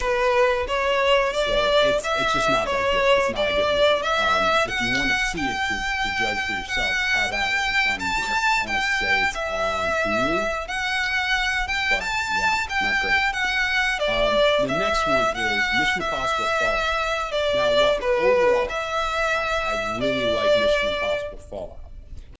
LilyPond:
\new Staff \with { instrumentName = "violin" } { \time 4/4 \tempo 4 = 90 b'4 cis''4 d''4 e''4 | cis''4 d''4 e''4 fis''4 | g''2 fis''4 g''4 | a''4 g''4 e''2 |
fis''4. g''8 a''4 g''4 | fis''4 d''4 e''4 fis''4 | e''2 d''4 b'4 | e''2 d''2 | }